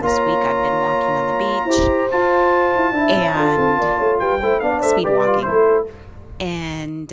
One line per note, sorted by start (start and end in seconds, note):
0.00 1.64 A#3
0.00 1.68 F4
0.00 1.65 C#5
0.00 2.11 A#5
1.64 2.06 E4
1.64 2.10 G4
1.64 2.90 C5
2.11 2.93 F4
2.11 2.75 F4
2.11 4.19 A5
2.76 2.92 E4
2.92 3.13 D4
2.92 3.35 E4
2.98 3.36 E5
3.15 3.34 C#4
3.34 3.55 D4
3.34 4.39 F4
3.34 3.78 A4
3.57 3.77 C4
3.77 3.98 A#3
3.77 3.97 D5
3.97 4.20 A3
3.97 4.18 C#5
4.19 4.41 G3
4.19 4.40 B4
4.19 4.59 G5
4.40 4.61 A3
4.40 4.61 E4
4.40 4.61 C5
4.59 4.82 B3
4.59 5.03 D4
4.59 4.80 D5
4.59 4.80 F5
4.80 5.03 A3
4.80 5.01 C5
4.80 5.02 E5
5.02 5.47 G3
5.02 5.24 G4
5.02 5.44 B4
5.02 5.42 D5
5.25 5.44 F4
5.42 5.89 A3
5.42 5.86 E4
5.42 5.87 A4
5.42 5.83 C5